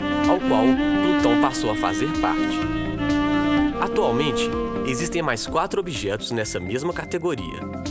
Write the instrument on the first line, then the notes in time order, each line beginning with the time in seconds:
viola
0.00 D4
0.40 C4
0.76 D4
1.49 D#4
2.98 D4
3.73 A#3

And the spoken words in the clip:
ao qual Plutão passou a fazer parte. Atualmente, existem mais quatro objetos nessa mesma categoria.